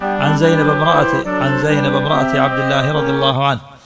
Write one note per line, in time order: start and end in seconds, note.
0.00 0.62 G3
0.00 0.21 B3
0.00 0.39 D4
0.00 0.19 G4
0.21 0.38 C4
0.21 0.40 A4
0.38 0.80 D4
0.38 1.24 G4
0.38 0.81 B4
0.62 0.81 F#3
0.81 1.23 E3
0.81 1.24 E4
0.81 1.24 C5
1.24 1.65 F#3
1.24 2.07 D4
1.24 1.66 A4
1.24 1.44 D5
1.45 1.66 C5
1.66 2.09 G3
1.66 3.32 G4
1.66 2.08 B4
2.08 2.47 C3
2.08 2.91 C4
2.08 2.49 E5
2.47 2.89 C4
2.47 2.90 D#5
2.91 3.32 A#3
2.91 3.32 C#4
2.91 3.32 C#5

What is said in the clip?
عن زينب امرأة عن زينب امرأة عبد الله رضي الله عنه.